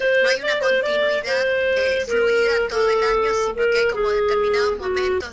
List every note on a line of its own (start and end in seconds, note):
0.00 0.39 C5
0.42 0.61 D5
0.61 0.82 C5
0.82 1.24 D5
1.27 2.07 C5
2.07 2.70 A#4
2.72 3.55 A4
3.55 3.93 A#4
3.93 4.77 G#4
4.79 5.21 F#4